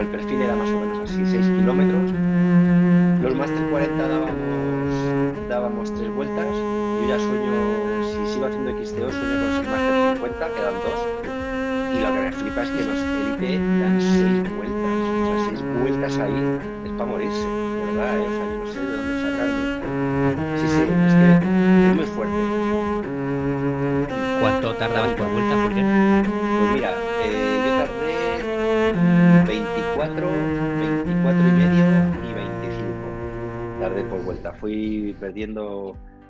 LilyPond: \new Staff \with { instrumentName = "cello" } { \time 4/4 \tempo 4 = 56 gis4 fis4 f4 dis4 | cis4 gis2.~ | gis8 cis'8 c'8 ais4 c'4 cis'8~ | cis'8 fis4 gis4 cis4 gis8~ |
gis4. cis'4 cis8 dis8 f8 | fis8 gis4 cis4 c'8 ais8 gis8 | g8 gis8 ais8 c'8 ais8 a8 f8 ais8 | dis4 f4 ais,2 | }